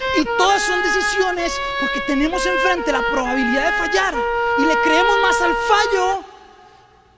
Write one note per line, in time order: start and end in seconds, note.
0.00 0.22 C5
0.25 0.47 A#4
0.47 1.37 G#4
1.37 2.29 C#5
2.31 2.76 C5
2.76 3.22 A#4
3.24 4.13 G#4
4.13 6.16 A#4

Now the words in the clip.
Y todas son decisiones porque tenemos enfrente la probabilidad de fallar y le creemos más al fallo